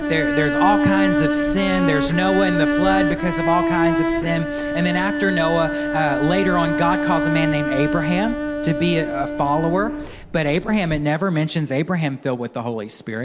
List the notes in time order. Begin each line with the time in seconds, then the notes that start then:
0.00 D4
1.56 C#4
2.12 D4
3.17 E4
4.24 D4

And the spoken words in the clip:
There, there's all kinds of sin. There's Noah in the flood because of all kinds of sin. And then after Noah, uh, later on, God calls a man named Abraham to be a follower. But Abraham, it never mentions Abraham filled with the Holy Spirit.